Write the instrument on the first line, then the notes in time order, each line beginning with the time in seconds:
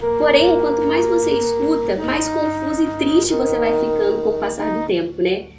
bassoon
0.00 A#3
1.95 D#4
3.28 D#3
4.57 D#4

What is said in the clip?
Porém, quanto mais você escuta, mais confuso e triste você vai ficando com o passar do tempo, né?